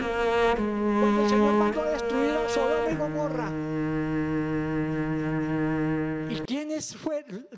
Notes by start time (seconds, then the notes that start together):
0.00 A#3
0.56 G#3
1.73 A#3
2.91 D#3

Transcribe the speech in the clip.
Cuando el Señor mandó a destruir a Sodoma y Gomorra. ¿Y quiénes fue?